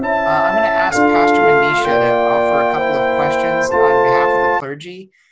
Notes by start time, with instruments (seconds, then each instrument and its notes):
0.00 tuba C#4, trombone E4, horn E5, trumpet A5
0.91 tuba D4, trombone F4, horn A4, trumpet F5
1.41 tuba A3
1.84 tuba A#3, horn D5, trumpet G5
2.75 trombone E4, horn C5
3.70 tuba A3, trombone F4, trumpet A5